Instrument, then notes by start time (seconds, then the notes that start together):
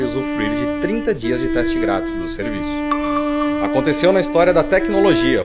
viola
0.00 D4
1.22 E4
2.40 D4
4.78 E4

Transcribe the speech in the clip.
e usufruir de 30 dias de teste grátis do serviço. Aconteceu na história da tecnologia.